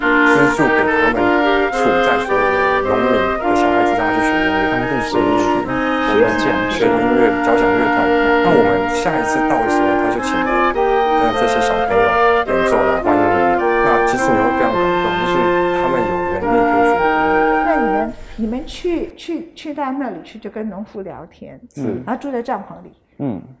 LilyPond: <<
  \new Staff \with { instrumentName = "flute" } { \time 4/4 \tempo 4 = 106 ais'2 f''2 | g''4 dis''4 f''4 g''4~ | g''8 gis''8 ais''4 gis''2 | f''1 |
g''2 gis''4 g''4 | f''2 dis''4 f''4 | g''2 a''2~ | a''4 f''4 g''2 | }
  \new Staff \with { instrumentName = "oboe" } { \time 4/4 f'4 g'8 a'8 ais'4 c''4 | d''4 c''4 ais'2~ | ais'2 dis''4 c''4 | ais'1~ |
ais'2 c''8 d''8 dis''4~ | dis''4 d''4 c''8 ais'8 a'4 | d''4 c''2.~ | c''4 ais'2. | }
  \new Staff \with { instrumentName = "clarinet" } { \time 4/4 d'4 dis'4 f'8 g'8 gis'4 | g'2 f'4 dis'4~ | dis'4 f'4 dis'2 | d'1 |
dis'4 f'4 dis'8 f'8 g'8 dis'8 | c''4 ais'4 g'4 f'4~ | f'4 e'4 f'2~ | f'4 d'4 dis'2 | }
  \new Staff \with { instrumentName = "bassoon" } { \time 4/4 ais4 dis4 d'4 c'4 | b4 c'4 d'4 dis'4~ | dis'4 d'4 c'4 gis4 | ais1 |
dis'4 d'4 c'4 ais4 | a4 ais4 c'4 d'8 c'8 | ais4 c'4 f2~ | f4 ais4 dis2 | }
>>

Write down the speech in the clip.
资助给他们。处在所有的农民的小孩子，让他去学音乐，当地所以社区我们学音乐、交响乐团。那我们下一次到的时候，他就请了让这些小朋友演奏来欢迎我们。那其实你会非常感动，就是他们有能力可以学音乐。那你们你们去去去到那里去，就跟农夫聊天，是然后住在帐篷里，嗯，